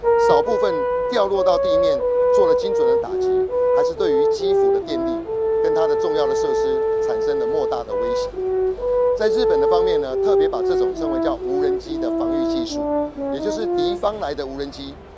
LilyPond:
\new Staff \with { instrumentName = "horn" } { \time 4/4 \tempo 4 = 137 ais'4 b'2 cis''4~ | cis''8 b'4. ais'4 fis'4 | b'4 a'4 g'4 e'4 | a'1~ |
a'2 b'4 fis'4 | b'4 a'2 g'4 | fis'4 e'4 fis'4 e'4~ | e'4 d'4 cis'8 dis'8 f'4 | }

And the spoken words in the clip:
少部分掉落到地面做了精准的打击，还是对于基辅的电力跟它的重要的设施产生了莫大的威胁。在日本的方面呢，特别把这种称为叫无人机的防御技术，也就是敌方来的无人机，